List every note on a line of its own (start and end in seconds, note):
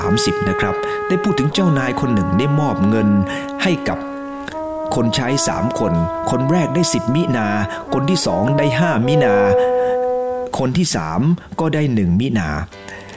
0.00 1.50 G#4
1.53 4.50 C#4
4.50 5.24 D#4
5.24 7.85 E4
7.85 8.23 C#4
8.26 9.00 D#4
9.00 10.50 B3